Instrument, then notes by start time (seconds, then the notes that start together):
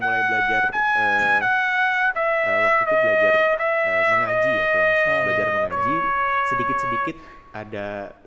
trumpet
0.00 F#5
0.72 G#5
1.41 F#5
2.15 E5
2.86 D#5
3.58 E5
4.26 D#5
5.70 C#5